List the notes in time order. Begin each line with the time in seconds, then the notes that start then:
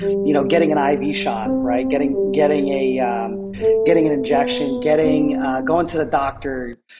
0.00 G3
1.44 C4
2.12 G3
3.59 A3
4.30 B3
5.02 C4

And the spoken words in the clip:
you know, getting an IV shot, right? Getting, getting a, um, getting an injection, getting, uh, going to the doctor,